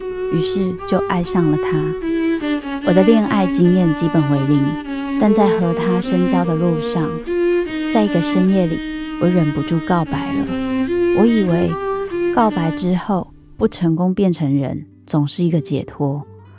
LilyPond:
\new Staff \with { instrumentName = "viola" } { \time 4/4 \tempo 4 = 149 fis'2 g'4 fis'4~ | fis'4 e'4 d'8 cis'8 d'4 | cis'4 d'2. | cis'4 a4 ais4 c'4 |
ais2 f'4 dis'4 | d'4 dis'2.~ | dis'4 cis'4 c'4 f'4 | dis'8 f'8 g'4 f'8. dis'16 d'4 | }